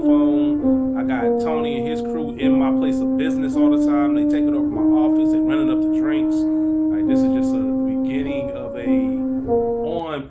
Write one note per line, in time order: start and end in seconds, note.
0.00 0.59 D4
0.61 1.18 C4
1.18 2.35 A#3
2.41 3.52 C4
3.52 4.70 D4
4.75 7.06 D#4
7.06 8.24 C4
8.25 8.84 C#4
8.84 9.43 C4
9.47 9.99 A#3